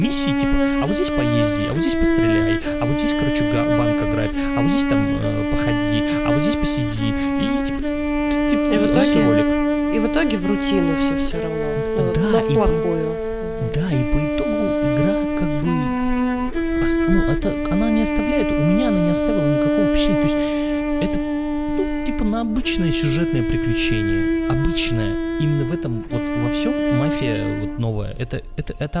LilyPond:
\new Staff \with { instrumentName = "viola" } { \time 4/4 \tempo 4 = 69 cis'4 d'4 e'4 d'4~ | d'4 cis'4 d'2 | cis'4 d'2. | cis'4 a2. |
d'2 b4 e'4 | d'1~ | d'2 e'2~ | e'2 d'2 | }